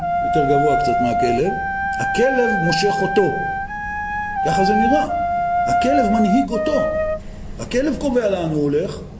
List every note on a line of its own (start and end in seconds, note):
0.00 1.40 F5
1.43 3.67 G5
3.67 4.35 G#5
4.35 5.05 G5
5.07 6.47 F5
6.49 7.19 D#5